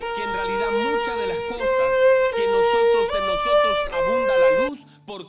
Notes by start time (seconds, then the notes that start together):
0.00 A#4
1.59 C5
2.32 A#4
3.09 D5
3.91 C5